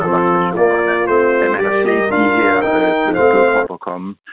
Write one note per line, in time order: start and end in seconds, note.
0.00 0.55 F3
0.00 0.56 C4
0.00 1.59 F4
0.00 0.52 A4
0.55 1.07 A#3
0.55 1.06 D5
1.06 1.57 A3
1.06 1.58 C4
1.06 1.58 C5
1.57 2.09 G3
1.57 2.10 G4
1.57 3.13 A#4
1.57 1.84 D5
1.85 2.11 D#5
2.10 2.62 D4
2.10 2.62 F4
2.10 2.61 F5
2.61 3.15 D#4
2.61 3.16 D#4
2.61 3.13 G5
3.13 3.67 A3
3.13 3.67 C4
3.13 3.65 C5
3.13 3.66 F5